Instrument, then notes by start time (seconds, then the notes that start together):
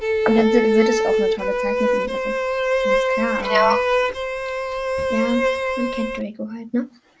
violin
0.00 A4
1.39 B4
2.07 C5
3.42 B4
4.13 C5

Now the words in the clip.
Und dann wird es auch eine tolle Zeit mit ihm. Also ganz klar. Ja. ja, man kennt Draco halt, ne?